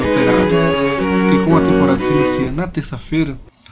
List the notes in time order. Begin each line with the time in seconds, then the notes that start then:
0.00 G#3 D#4 G#4 B4
0.26 F#3
0.47 E3 C#4 C#5
0.73 C#3
0.97 F#3 F#4 A#4
1.48 F#2 A#3 C#4 F#4
1.98 B2 D#4 F#4 B4